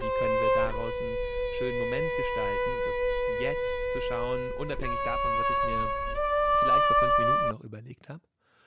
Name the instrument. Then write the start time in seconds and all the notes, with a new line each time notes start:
viola
0.00 C5
0.70 B4
4.81 C#5
6.15 D5